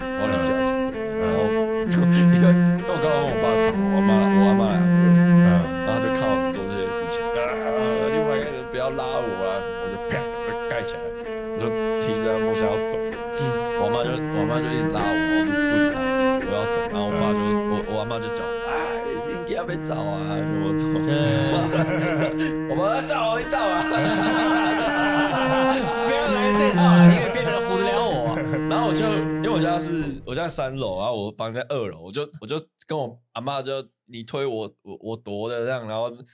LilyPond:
\new Staff \with { instrumentName = "cello" } { \time 4/4 \tempo 4 = 64 c'4 a4 f4 ais8 a8 | g4 f4 c'4 ais4 | a4 ais2. | a2 ais4 dis4 |
dis'8 d'8 c'8 ais8 gis4 ais4~ | ais4 dis2.~ | dis4 dis'4. d'8 c'8 ais8 | gis8 f8 ais4 dis2 | }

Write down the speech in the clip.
我要离家出走的，嗯、然后因为因为我刚刚跟我爸吵完，我妈我阿妈来安慰我，嗯，然后他就看到我做这些事情啊，另外一个人不要拉我啊什么，我就啪就盖起来，我就提着木箱要走了。嗯，我妈就我妈就一直拉我，然后不不理他，我就我要走，然后我爸就、嗯、我我阿妈就叫我啊，你给他别走啊，什么什么，嗯、我爸要走我会走啊，不要来这套啊，你也变得唬得了我。然后我就因为我家是我家三楼，然后我房间二楼，我就我就跟我阿妈就你推我我我夺的这样，然后